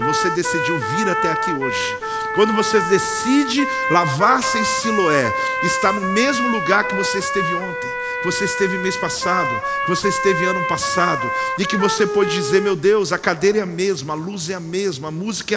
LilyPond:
\new Staff \with { instrumentName = "trumpet" } { \time 4/4 \tempo 4 = 150 a'4 b'4 a'2 | b'4 a'2.~ | a'4 c''4. ais'8 c''4 | cis''4 c''2 cis''4~ |
cis''4 b'4 cis''4 b'4~ | b'2. c''4 | cis''4 c''2 cis''4 | c''4 cis''8 a'8 gis'2 | }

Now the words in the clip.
Você decidiu vir até aqui hoje. Quando você decide lavar-se em Siloé, está no mesmo lugar que você esteve ontem, que você esteve mês passado, que você esteve ano passado, e que você pode dizer: meu Deus, a cadeira é a mesma, a luz é a mesma, a música é